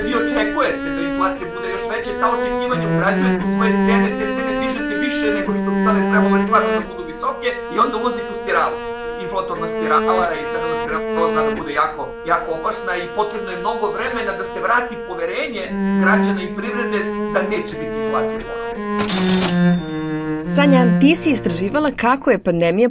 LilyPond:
\new Staff \with { instrumentName = "cello" } { \time 4/4 \tempo 4 = 88 d'4 cis'4 ais4 b4 | e8 fis8 g4 c'4 d'4 | g4. a8 ais2~ | ais2 a4 ais4 |
a4 ais2.~ | ais2. g4 | gis2 a4 ais8 gis8 | fis8 f8 dis4 f4 ais,4 | }